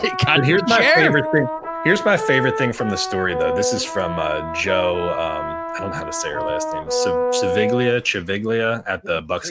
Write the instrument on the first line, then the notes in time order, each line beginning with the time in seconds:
trombone
0.00 F#4
0.52 E4
1.07 D#4
1.63 E4
2.16 A4
2.78 F#4
3.29 B3
3.84 E4
4.66 D#4
4.93 E4
6.34 D#4
6.85 B3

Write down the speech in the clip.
it got But here's my favorite thing. Here's my favorite thing from the story, though. This is from uh, Joe. Um, I don't know how to say her last name. Civ- Civiglia, Civiglia at the Bucks.